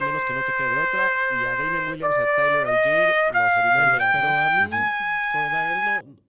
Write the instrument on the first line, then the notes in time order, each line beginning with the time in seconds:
trumpet
0.00 C5
2.02 D5
2.64 D#5
3.33 F5
3.99 G5
4.70 G#5